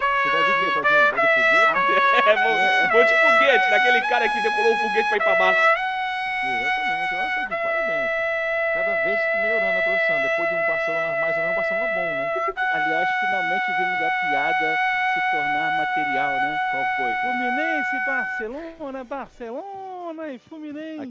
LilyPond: \new Staff \with { instrumentName = "trumpet" } { \time 4/4 \tempo 4 = 104 cis''4. d''8 e''4 cis''4 | fis''4 e''4 fis''4 gis''4~ | gis''4 e''4 fis''2~ | fis''4 e''2.~ |
e''1~ | e''4.~ e''16 fis''2~ fis''16~ | fis''1~ | fis''1 | }